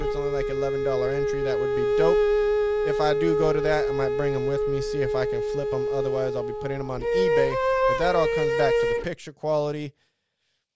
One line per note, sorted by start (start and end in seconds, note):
0.00 6.97 G#4
7.01 7.50 A#4
7.50 7.99 C5
7.99 9.02 A#4